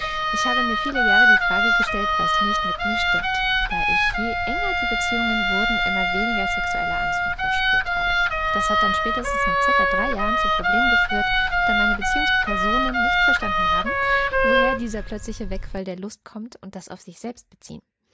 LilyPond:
\new Staff \with { instrumentName = "oboe" } { \time 4/4 \tempo 4 = 130 dis''2 fis''4 f''4 | dis''2 f''4 fis''4 | gis''4 f''2.~ | f''1 |
fis''4 f''4 dis''2 | cis''2 dis''4 f''4 | fis''4 f''4 fis''4 dis''4 | f''4 dis''4 cis''4 c''4 | }